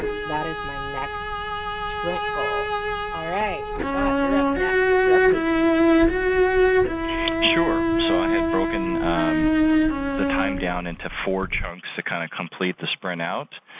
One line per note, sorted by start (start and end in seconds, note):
0.00 3.80 G#4
3.83 4.56 C#4
4.56 5.32 F#4
5.32 6.08 E4
6.09 6.85 F#4
6.86 9.14 E4
9.14 9.90 D#4
9.90 10.66 C#4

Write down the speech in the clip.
that is my next sprint goal. All right, Scott, you're up next. What's your update? Sure. So I had broken um, the time down into four chunks to kind of complete the sprint out.